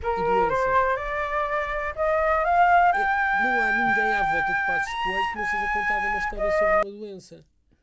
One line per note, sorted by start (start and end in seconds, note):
0.02 0.49 A#4
0.49 0.96 C5
0.96 1.94 D5
1.95 2.44 D#5
2.44 2.92 F5
2.92 4.86 G5
4.86 5.34 A#5
5.35 6.32 G#5
6.36 6.83 D#5